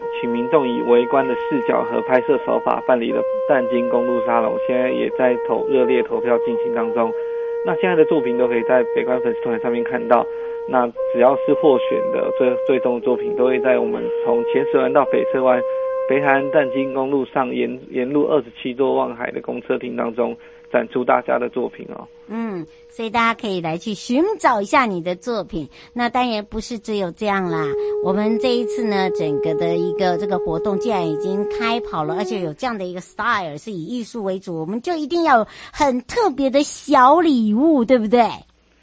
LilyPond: \new Staff \with { instrumentName = "horn" } { \time 4/4 \tempo 4 = 59 ais'2. c''4~ | c''4 ais'8 a'8 ais'2~ | ais'2~ ais'8. c''4~ c''16~ | c''8. gis'4 ais'4 c''4~ c''16~ |
c''8. ais'2.~ ais'16~ | ais'1~ | ais'2. gis'4~ | gis'2.~ gis'8 fis'8 | }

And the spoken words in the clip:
请民众以围观的视角和拍摄手法办理了淡金公路沙龙，现在也在投热烈投票进行当中。那现在的作品都可以在北关粉丝团上面看到。那只要是获选的最最终的作品，都会在我们从前十湾到北侧湾北海岸淡金公路上沿沿路二十七座望海的公车亭当中展出大家的作品哦。嗯，所以大家可以来去寻找一下你的作品。那当然不是只有这样啦，我们这一次呢，整个的一个这个活动既然已经开跑了，而且有这样的一个 style 是以艺术为主，我们就一定要有很特别的小礼物，对不对？